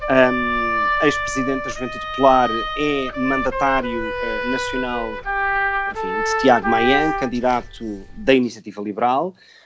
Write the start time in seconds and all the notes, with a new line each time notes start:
0.00 D5
1.74 D#5
3.13 D5
3.50 C5
3.82 B4
5.24 G4
5.95 A4
6.62 G4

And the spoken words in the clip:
um, ex-presidente da Juventude Popular, é mandatário uh, nacional, enfim, de Tiago Maia, candidato da Iniciativa Liberal.